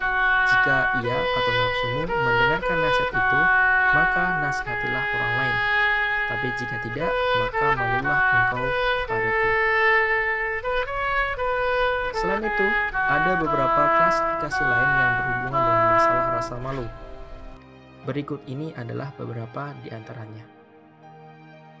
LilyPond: \new Staff \with { instrumentName = "oboe" } { \time 4/4 \tempo 4 = 116 fis'2 b'2 | ais'4 b'4 fis'2~ | fis'4 gis'2.~ | gis'4. b'4 a'8 g'8 fis'8~ |
fis'8 b'4 a'2~ a'8~ | a'8 b'8 cis''4 b'4. a'8 | gis'4 fis'4 e'2 | fis'2 e'2 | }